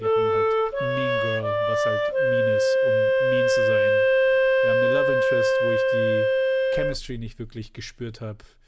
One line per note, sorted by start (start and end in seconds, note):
0.00 0.71 A4
0.71 1.42 C#5
1.42 2.12 D5
2.12 6.94 C5